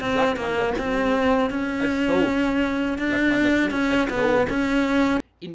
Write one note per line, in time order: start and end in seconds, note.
0.00 0.36 C4
0.36 0.73 A#3
0.78 1.50 C4
1.50 2.98 C#4
2.98 3.70 D4
3.70 4.07 C#4
4.09 4.46 B3
4.49 5.20 C#4